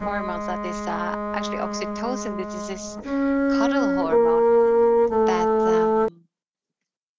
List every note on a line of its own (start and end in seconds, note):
0.00 3.03 G#3
3.03 4.05 C#4
4.09 5.09 A#3
5.09 6.08 A3